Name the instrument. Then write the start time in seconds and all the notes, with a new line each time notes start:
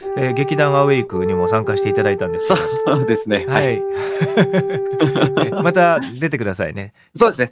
horn
0.00 G4
1.11 A4
1.63 G4
2.17 A4
3.28 G4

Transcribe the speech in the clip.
えー劇団アウェイクにも参加していただいたんですそうですね。ははい。また出てくださいねそうですね。